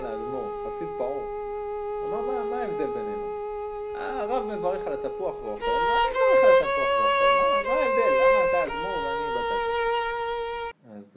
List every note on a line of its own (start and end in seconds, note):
0.00 5.59 G#4
5.60 6.11 A#4
6.14 6.62 C5
6.62 7.64 C#5
7.64 8.66 C5
8.68 10.71 A#4